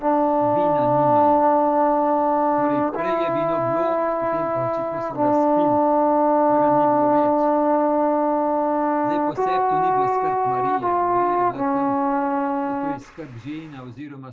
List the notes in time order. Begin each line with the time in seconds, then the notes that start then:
0.00 D4
2.94 E4
5.14 D4
9.36 F#4
10.81 F4
11.54 C#4